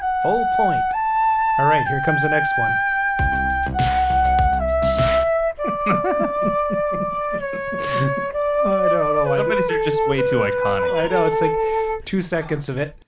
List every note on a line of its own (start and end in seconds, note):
0.00 0.92 F#5
0.92 1.85 A5
1.85 3.69 G5
3.72 4.59 F#5
4.59 5.52 E5
5.57 7.40 D5
7.40 8.32 C#5
8.32 9.25 D5
9.25 9.68 B4
9.68 10.15 A4
10.16 11.09 B4
11.09 12.02 A4